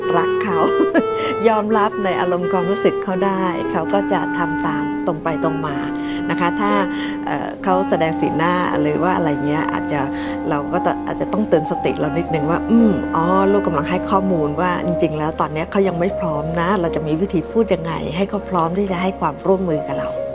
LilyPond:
\new Staff \with { instrumentName = "clarinet" } { \time 4/4 \tempo 4 = 127 fis'4 g'4 a'4. g'8 | fis'4 g'4. fis'8 e'4 | d'2. cis'4 | d'1 |
cis'4 d'2.~ | d'1~ | d'4 cis'4 d'2~ | d'1 | }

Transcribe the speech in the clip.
รักเขายอมรับในอารมณ์ความรู้สึกเขาได้ เขาก็จะทำตามตรงไปตรงมานะคะ ถ้าเอ่อเขาแสดงสีหน้าหรือว่าอะไรเงี้ยอาจจะเราก็ต้องอาจจะต้องเตือนสติเรานิดนึงว่า อืมอ๋อลูกกำลังให้ข้อมูลว่าจริง ๆ แล้วตอนเนี้ยเขายังไม่พร้อมนะ เราจะมีวิธีพูดยังไง ให้เขาพร้อมที่จะให้ความร่วมมือกับเรา